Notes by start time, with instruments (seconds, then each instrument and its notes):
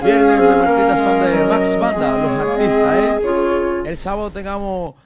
0.00 bassoon C#4, clarinet C#4, viola G#4, flute F5
0.36 bassoon C4
0.63 bassoon A#3, viola A#4
0.96 bassoon G#3
1.30 bassoon F#3, flute D#5
1.92 bassoon G#3, clarinet C4, viola G#4
2.27 flute C#5
2.44 clarinet A#3
2.55 clarinet C4, flute D#5
3.21 bassoon C#3, clarinet F4, flute C#5